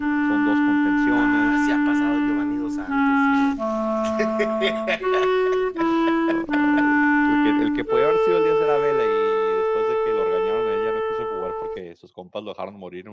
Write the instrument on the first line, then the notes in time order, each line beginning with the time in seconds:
clarinet
0.00 D4
2.86 C#4
3.56 A3
5.00 F#4
5.74 E4
6.46 D4
7.84 A4